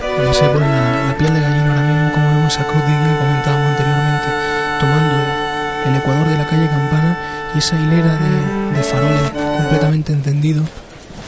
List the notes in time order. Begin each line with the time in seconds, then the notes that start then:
0.00 B3 F#4 B4 D5
0.56 C#4 E4 A4 E5
1.18 D4 F#5
2.33 D3
7.87 E3
8.18 F#3
8.43 G3
8.72 A3 C#4 E5
9.31 D3 D4 F#5
9.62 C#4